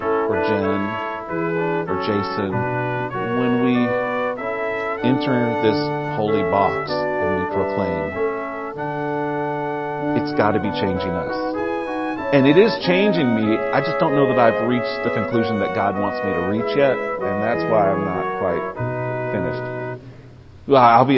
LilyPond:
<<
  \new Staff \with { instrumentName = "trumpet" } { \time 4/4 \tempo 4 = 96 a'8 b'8 cis''4 b'4 a'4 | b'4 cis''4 d''4 e''4 | fis''2 e''4 d''4 | e''2 fis''2~ |
fis''2~ fis''8 gis''4 a''8~ | a''8 gis''8 fis''8 e''4 dis''4 e''8~ | e''8 fis''4 dis''4 e''4 dis''8~ | dis''8 cis''4. b'2 | }
  \new Staff \with { instrumentName = "horn" } { \time 4/4 e'4 a'4 gis'4 fis'4~ | fis'4 ais'4 b'4 a'4~ | a'2~ a'8 g'8 fis'4 | b'4 a'2.~ |
a'4 b'2~ b'8 cis''8~ | cis''8 dis''4 cis''4 c''4 cis''8~ | cis''4. b'2~ b'8~ | b'4 ais'4 fis'2 | }
  \new Staff \with { instrumentName = "trombone" } { \time 4/4 cis'8 d'8 e'4. d'8 cis'4 | d'4 fis'2 e'4 | d'2 cis'4 d'4~ | d'4 cis'4 d'2~ |
d'8 fis'8 d'8 e'8 fis'8 gis'8 fis'8 e'8~ | e'8 dis'4 gis'2~ gis'8~ | gis'8 fis'2 e'4 fis'8 | gis'4 fis'8 e'8 dis'2 | }
  \new Staff \with { instrumentName = "tuba" } { \time 4/4 a2 e4 fis4 | b,4 fis4 b4 cis'4 | d'4 d4 a4 b8 a8 | g4 a4 d2 |
d'4 b8 cis'8 dis'8 e'8 dis'8 cis'8~ | cis'8 c'4 cis'4 gis4 cis'8 | b8 ais4 b8 ais8 gis4 fis8 | e4 fis4 b,2 | }
>>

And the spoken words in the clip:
or Jen or Jason, when we enter this holy box and we proclaim, it's got to be changing us. And it is changing me. I just don't know that I've reached the conclusion that God wants me to reach yet, and that's why I'm not quite finished. Well, I'll be.